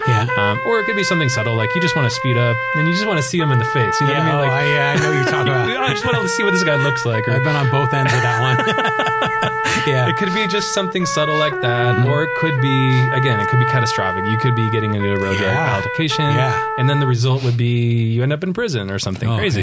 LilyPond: \new Staff \with { instrumentName = "trumpet" } { \time 4/4 \tempo 4 = 112 a'8 b'8 c''2 b'4 | c''2~ c''16 a'4.~ a'16~ | a'16 b'4 fis'4. gis'8 ais'8.~ | ais'4~ ais'16 b'4 a'4.~ a'16~ |
a'1~ | a'8 cis''4 fis'4 b'4 a'8~ | a'1 | b'2 a'2 | }